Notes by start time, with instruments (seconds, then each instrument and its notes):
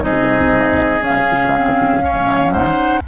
0.00 bassoon C4, clarinet D#4, oboe G#4, flute D#5
1.00 bassoon C#4, clarinet C#4, flute F5
1.55 clarinet C4
2.00 clarinet C#4, oboe C#5
2.52 clarinet D#4, oboe C5, flute F#5